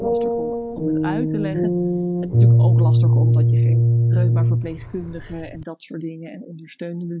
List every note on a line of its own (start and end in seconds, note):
0.00 0.77 A#3
0.77 1.53 D#3
1.53 2.30 F3
2.32 4.63 A#2